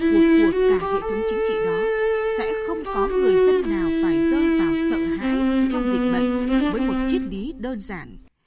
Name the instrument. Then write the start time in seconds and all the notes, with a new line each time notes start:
viola
0.00 E4
0.51 F#4
0.80 G4
1.01 A4
2.85 G4
3.09 F#4
3.64 E4
5.20 C4
5.70 B3
6.48 C4
6.60 D4
6.76 C4